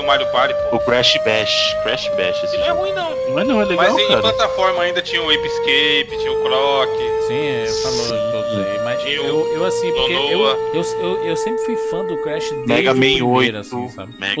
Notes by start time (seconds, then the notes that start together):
0.00 D5
0.99 D#5
2.02 D5
3.06 C5
5.07 A#4
6.07 A4
8.08 D5
9.14 A#4
10.16 A4
12.72 G4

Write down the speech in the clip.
o Mario Party, pô. O Crash Bash. Crash Bash, esse E não é ruim, não. Não é não, é legal, Mas em cara. plataforma ainda tinha o Ape Escape, tinha o Croc. Sim, é, falou de Sim. todos aí. Mas Tinha eu, eu assim, porque eu, eu, eu, eu sempre fui fã do Crash desde Mega o Man primeiro, 8, assim, sabe? Mega